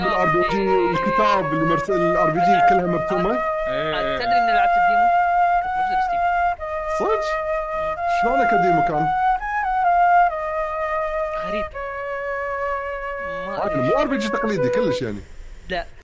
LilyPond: \new Staff \with { instrumentName = "flute" } { \time 4/4 \tempo 4 = 128 dis''4 ais'4 c''4 cis''4 | dis''4 f''4 dis''2~ | dis''4 f''2. | fis''4 f''4 dis''2~ |
dis''4 f''2 fis''4 | gis''8 fis''8 f''4 dis''2~ | dis''4 cis''2.~ | cis''4 dis''4 cis''4 b'4 | }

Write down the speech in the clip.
ال RPG إيه. والكتاب اللي مرس... ال RPG كلها مرسومة؟ تدري إني لعبت ال demo؟ كانت موجودة ب Steam. صدق؟ شلون ك demo كان؟ غريب. ما أدري مو RPG تقليدي كلش يعني. لا